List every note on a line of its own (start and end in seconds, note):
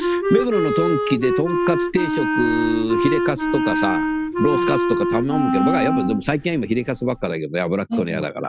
0.00 0.21 F4
0.21 0.45 G4
0.48 1.18 G#4
1.18 1.42 F#4
1.42 1.90 F4
1.93 2.86 D#4
2.86 3.34 F4
3.36 4.32 D#4
4.32 5.25 F4
5.25 6.21 C4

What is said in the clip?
目黒のトンキでとんかつ定食、ヒレカツとかさ、ロースカツとか頼むけど、僕はやっぱでも最近は今ヒレカツばっかだけどね、脂っこいの嫌だから。